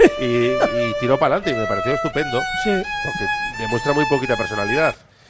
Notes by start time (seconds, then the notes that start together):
0.00 D5
1.42 E5
2.12 F#5
2.83 G#5
3.53 A5
4.23 G#5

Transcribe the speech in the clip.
Y, y tiró para adelante y me pareció estupendo. Sí. Porque demuestra muy poquita personalidad.